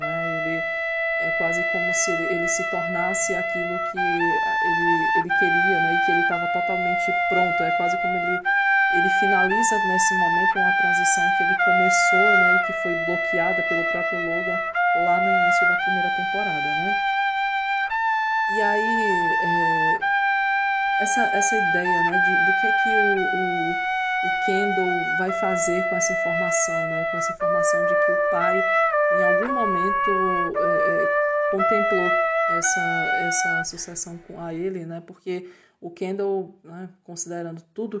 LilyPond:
\new Staff \with { instrumentName = "trumpet" } { \time 4/4 \tempo 4 = 57 e''2.~ e''8. g''16 | a''4 g''4 f''2 | g''4 a''4 g''4 f''4 | e''2 f''4 g''4~ |
g''4 a''2 g''4~ | g''8. a''16 g''4 fis''2 | e''2 d''4 e''8 d''8 | cis''4 d''4 e''4 fis''4 | }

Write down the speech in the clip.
Né? Ele é quase como se ele, ele se tornasse aquilo que ele, ele queria né? e que ele estava totalmente pronto. É quase como ele, ele finaliza nesse momento uma transição que ele começou né? e que foi bloqueada pelo próprio Logan lá no início da primeira temporada. Né? E aí, é, essa, essa ideia né, de, do que é que o, o, o Kendall vai fazer com essa informação, né, com essa informação de que o pai, em algum momento, é, é, contemplou essa, essa associação com a ele, né, porque o Kendall, né, considerando tudo o